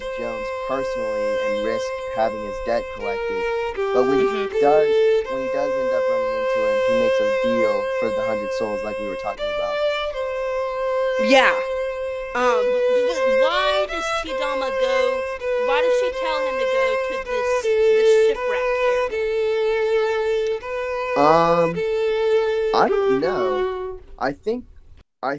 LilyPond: \new Staff \with { instrumentName = "violin" } { \time 4/4 \tempo 4 = 80 c''1 | ais'4 g'4 a'4 c''4~ | c''1~ | c''8 d''4 c''2~ c''8~ |
c''8 b'4 c''8 d''8 e''8 c''4~ | c''8 b'4 c''4. b'8 a'8~ | a'8 b'4 a'2 b'8~ | b'4 a'4. g'8 fis'4 | }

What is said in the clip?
Jones personally and risk having his debt collected. But when he Mhm. does, when he does end up running into him, he makes a deal for the hundred souls, like we were talking about. Yeah. Um, but, but why does Tia Dalma go? Why does she tell him to go to this this shipwrecked area? Um, I don't know. I think I